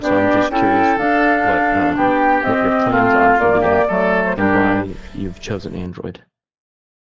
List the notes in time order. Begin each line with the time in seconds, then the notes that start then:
0.00 B3 D4 G4 D5
0.49 C#4 E4 A4 G5
0.97 D4 F5
1.96 B3 G4 G5
2.42 C4 D#5
2.90 A3 F4 F5
3.38 A#3 D5
3.60 G4
3.87 F#3 A3 A4
4.25 C5
4.36 G3 D4 G4 A#4